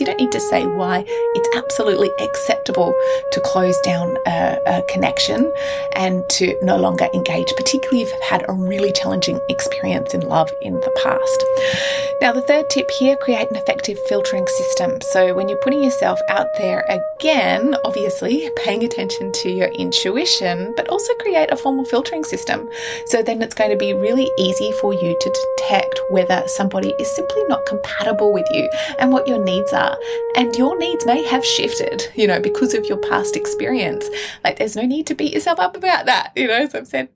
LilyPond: \new Staff \with { instrumentName = "horn" } { \time 4/4 \tempo 4 = 56 gis'4 ais'8 cis''4 c''8 cis''8. c''16 | cis''2 c''2 | cis''2 c''4 cis''4~ | cis''4 c''4 cis''4 dis''4 |
cis''4 ais'2.~ | ais'2 c''2~ | c''4 cis''4 dis''4 cis''4 | ais'2 gis'2 | }